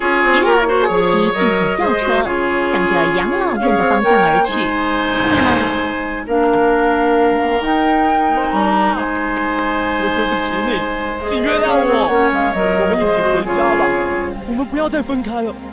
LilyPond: <<
  \new Staff \with { instrumentName = "flute" } { \time 4/4 \tempo 4 = 134 cis''2. dis''4~ | dis''4 cis''2. | f''4 g''4 gis''2~ | gis''2 f''2~ |
f''4 g''2 ais''4 | gis''1~ | gis''4 dis''4 f''8 fis''16 gis''16 fis''8 f''8 | dis''2 cis''2 | }
  \new Staff \with { instrumentName = "oboe" } { \time 4/4 gis'4 ais'8 c''8 cis''2 | c''4 gis'2. | cis''2 c''2~ | c''2 ais'2~ |
ais'1 | c''1~ | c''2 cis''2~ | cis''4 c''4 gis'2 | }
  \new Staff \with { instrumentName = "clarinet" } { \time 4/4 f'4. fis'8 gis'4 ais'4 | gis'8 fis'8 f'2. | gis'4 ais'4 dis'2~ | dis'2 d'2~ |
d'4 dis'2.~ | dis'1~ | dis'4 gis'2 cis'4 | ais'4 gis'8 fis'8 f'2 | }
  \new Staff \with { instrumentName = "bassoon" } { \time 4/4 cis'8 c'8 ais4 f4 fis4 | gis4 cis2. | cis'8 c'8 ais4 gis2~ | gis2 ais2~ |
ais4 dis'2 g4 | gis1~ | gis2 cis'8 c'8 ais8 gis8 | fis4 gis4 cis2 | }
>>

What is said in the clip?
一辆高级进口轿车向着养老院的方向而去。妈，妈，我对不起你，请原谅我，我们一起回家吧，我们不要再分开了